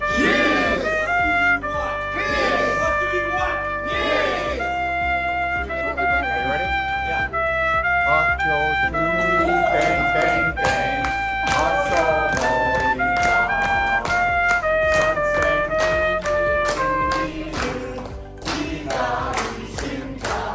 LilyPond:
\new Staff \with { instrumentName = "trumpet" } { \time 4/4 \tempo 4 = 111 d''4. dis''8 f''4 d''4~ | d''1~ | d''8 f''2 e''8 f''8 g''8~ | g''4. e''4 f''4 g''8~ |
g''8 e''4 f''2 g''8~ | g''2. a''4 | f''4 g''4 f''4 dis''4 | d''4 dis''4 d''4 c''4 | }